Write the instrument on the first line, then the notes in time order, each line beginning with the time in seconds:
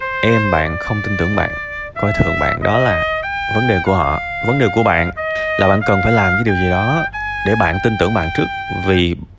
trumpet
0.00 C5
0.64 D5
1.95 E5
2.61 D#5
3.23 G5
3.85 F5
5.16 D#5
5.80 F5
6.45 G5
7.12 G#5
7.72 G5